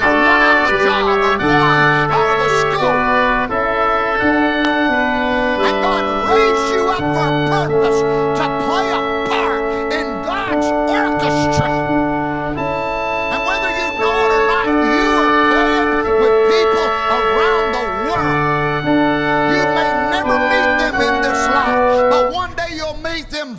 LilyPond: <<
  \new Staff \with { instrumentName = "oboe" } { \time 4/4 \tempo 4 = 86 d''4. e''8 fis''4 e''4 | d''4 e''4 fis''2 | e''2 fis''4 e''4~ | e''2. fis''4~ |
fis''2 a''2~ | a''4 fis''2 e''4~ | e''2 fis''2~ | fis''4 g''4 fis''8 e''8 d''8 e''8 | }
  \new Staff \with { instrumentName = "oboe" } { \time 4/4 a'4 b'8 cis''8 d''4 cis''4 | b'4 a'2 b'4~ | b'4 a'2.~ | a'1~ |
a'1 | cis''4 d''2 cis''4~ | cis''2 d''4 a'4~ | a'4 b'4 fis'2 | }
  \new Staff \with { instrumentName = "trombone" } { \time 4/4 fis'4 g'4 a'4. g'8 | fis'4 e'4 d'2~ | d'4 cis'4 d'4 cis'4~ | cis'2. d'4~ |
d'2 e'2 | a'1~ | a'2. d'4~ | d'2 cis'4 b4 | }
  \new Staff \with { instrumentName = "tuba" } { \time 4/4 d'4 g4 d4 a4 | b4 cis'4 d'4 b4 | g4 a4 d4 a4~ | a2. d'4 |
d4 d'4 cis'2 | a4 d'2 a4~ | a2 d4 d'4 | cis'4 b4 ais4 b4 | }
>>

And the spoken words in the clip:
or one out of a job, or one out of a school and God raised you up for a purpose to play a part in God's orchestra. And whether you know it or not, you are playing with people around the world. You may never meet them in this life, but one day you'll meet them